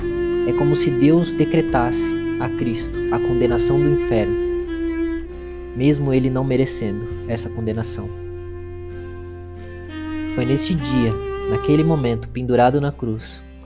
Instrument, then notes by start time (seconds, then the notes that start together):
viola
0.00 F4
1.18 E4
2.93 F4
4.67 E4
5.25 F4
9.88 D#4
10.79 D4
11.07 G4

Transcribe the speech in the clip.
É como se Deus decretasse a Cristo a condenação do inferno, mesmo ele não merecendo essa condenação. Foi neste dia, naquele momento, pendurado na cruz,